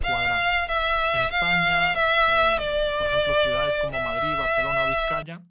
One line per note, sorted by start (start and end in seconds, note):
0.03 0.68 F5
0.68 1.30 E5
1.30 1.95 F5
1.95 2.58 E5
2.58 3.89 D5
3.92 5.23 E5